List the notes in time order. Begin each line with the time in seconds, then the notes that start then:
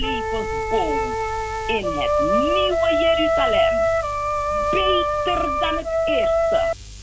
0.01 A4
1.82 D5
2.70 E5
4.01 D5
5.83 E5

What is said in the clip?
levensboom in het nieuwe Jeruzalem. Beter dan het eerste.